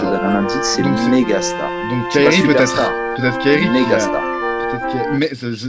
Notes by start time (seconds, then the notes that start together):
0.00 A3 F4 C5 F5
0.39 A#3 D5 G5
0.78 C4 E4 C5
1.20 F3 F4 A5
1.99 F4
2.20 E4
2.37 D4 D5
2.58 C4
2.79 A#3 G5
3.18 C4 E4 C5
3.59 F4 A5
3.79 E4
3.99 D4 D5
4.20 C4
4.39 A#3 G5
4.78 C4 E4 G4
4.97 A#3 D4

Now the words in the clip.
Je te donne un indice, c'est Megastar. Donc Kyrie peut-être. Peut-être Kyrie. Megastar. Peut-être que... Mais ça,